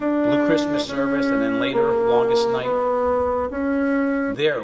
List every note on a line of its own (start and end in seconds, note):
0.00 0.87 D4
0.87 1.72 C#4
1.72 2.59 A#3
2.62 3.49 B3
3.50 4.35 C#4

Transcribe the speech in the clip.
Blue Christmas service, and then later, Longest Night. There